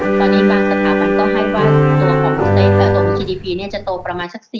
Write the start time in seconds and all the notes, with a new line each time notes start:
0.00 G3 D4 G4 B4
1.59 D3 C4 A4
2.01 F#4
2.39 G2 B3 D4 G4